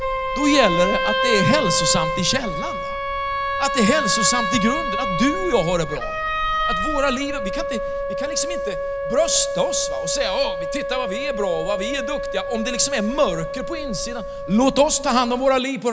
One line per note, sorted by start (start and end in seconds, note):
0.00 2.40 C5
2.42 5.99 C#5
5.99 7.19 D#5
7.19 15.58 C#5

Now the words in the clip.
då gäller det att det är hälsosamt i källan. Va? Att det är hälsosamt i grunden, att du och jag har det bra. Att våra liv, vi kan, inte, vi kan liksom inte brösta oss va? och säga att vi tittar vad vi är bra och vad vi är duktiga. Om det liksom är mörker på insidan, låt oss ta hand om våra liv på